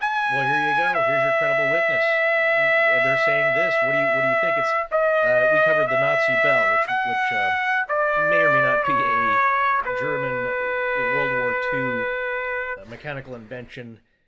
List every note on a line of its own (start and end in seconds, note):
0.00 0.94 G#5
0.94 4.87 E5
4.91 5.87 D#5
5.87 6.85 E5
6.87 7.86 F#5
7.88 8.83 D5
8.83 9.81 C#5
9.85 12.80 B4